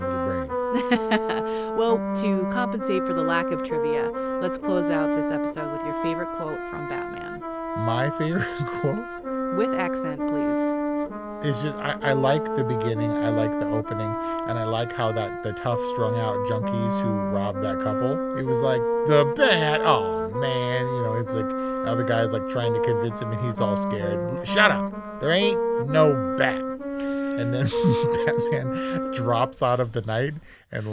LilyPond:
\new Staff \with { instrumentName = "bassoon" } { \time 4/4 \tempo 4 = 65 c'8 b8 a4 g4 c'4 | ais8 c'8 d'4 e'4 f'4 | e'4 f'4 c'4 d'4 | gis4 a4 d'4 e'4 |
f'4 b4 g4 c'4 | ais4 a4 b4 c'4~ | c'8 ais8 gis8 g8 f8 g8 gis8 ais8 | c'4 cis'4 ais4 c'4 | }